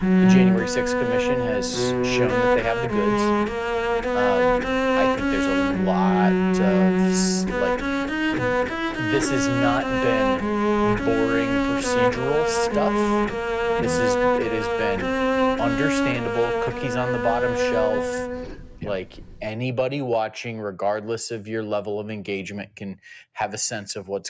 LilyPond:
\new Staff \with { instrumentName = "cello" } { \time 4/4 \tempo 4 = 104 fis4 b2 b,4 | b8 ais8 gis4 ais4 b4 | c'4 cis'4 fis2~ | fis4 b8 cis'8 dis'8 b8 e'8 dis'8 |
cis'4 c'4 gis4 cis'4~ | cis'8 b8 ais4 gis4 ais4 | b4 ais4 c'4 cis'4 | ais4 b2. | }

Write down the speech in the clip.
the January 6th commission has shown that they have the goods. Um, I think there's a lot of like this has not been boring procedural stuff. Mm-hmm. This is it has been understandable, cookies on the bottom shelf, yeah. Like anybody watching, regardless of your level of engagement, can have a sense of what's